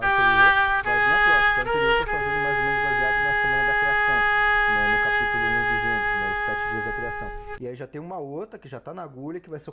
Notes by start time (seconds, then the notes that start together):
0.01 G4
0.84 G#4
1.65 A#4
2.06 G#4